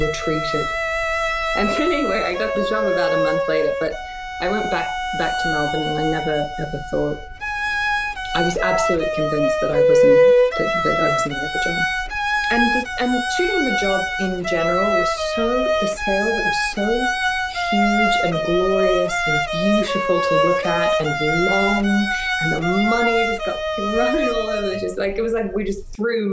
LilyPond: \new Staff \with { instrumentName = "violin" } { \time 4/4 \tempo 4 = 77 e''2. cis''4~ | cis''4 fis''2.~ | fis''4. gis''4 fis''8 e''8 dis''8~ | dis''8 b'4 e''4 fis''4 gis''8~ |
gis''8 fis''2 e''4 dis''8~ | dis''8 gis''4 fis''4 f''4 dis''8~ | dis''8 f''8 dis''8 cis''4 dis''8 f''4 | fis''4 f''4 dis''2 | }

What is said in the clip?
retreated. And anyway, I got the job about a month later, but I went back back to Melbourne and I never ever thought I was absolutely convinced that I wasn't that, that I wasn't going to get the job. And the, and shooting the job in general was so the scale of it was so huge and glorious and beautiful to look at and long and the money just got thrown all over just like it was like we just threw